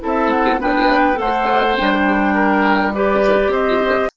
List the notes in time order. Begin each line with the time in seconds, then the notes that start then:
0.00 C4 E4 A4
0.06 E5
0.30 F#5
0.59 B3 D4 B4 G5
1.15 A3 A4 C5 F#5
1.77 G3 D4 G5
2.34 A#4
2.93 G4 B4 D5
3.49 C4 C5 D#5